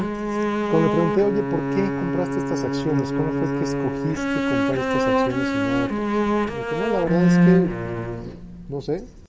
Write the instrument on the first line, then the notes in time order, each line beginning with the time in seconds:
cello
0.00 G#3
1.21 C#3
4.15 C#4
4.76 C4
5.30 C#4
5.90 G#3
6.48 A#3
7.08 F3
7.67 A#2